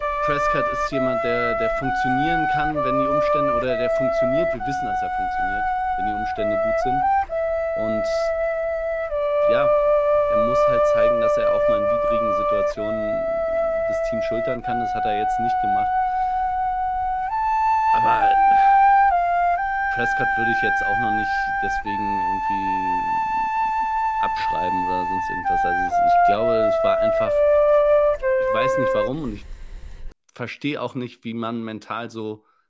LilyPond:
\new Staff \with { instrumentName = "flute" } { \time 4/4 \tempo 4 = 66 d''4 e''4 fis''4 d''4 | e''4 fis''2 e''8 fis''16 g''16 | e''2 d''2~ | d''2 e''2 |
fis''2. a''4 | g''4 f''8 g''2~ g''8 | a''1 | g''8 f''8 e''4 d''4 c''4 | }